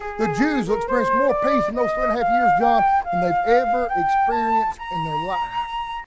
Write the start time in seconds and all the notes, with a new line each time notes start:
0.00 G#4
0.67 A#4
0.87 C5
1.28 D5
1.74 D#5
2.18 F5
2.60 G5
3.04 F5
3.88 G5
4.30 A5
4.78 A#5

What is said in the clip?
The Jews will experience more peace in those three and a half years, John, than they've ever experienced in their life.